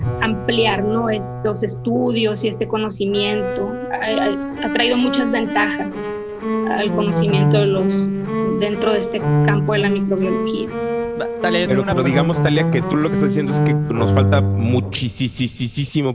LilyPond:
\new Staff \with { instrumentName = "double bass" } { \time 4/4 \tempo 4 = 129 b,1~ | b,2~ b,8. b4~ b16~ | b8. cis'4 d'4 cis'4 d'16~ | d'8. gis4 a4 f8 e8 d16~ |
d8. g4 a4 ais4 d16~ | d4 g4 a4 ais4~ | ais8 a8 g8 f8 e8 d8 e8 fis8 | g4 d4 g,2 | }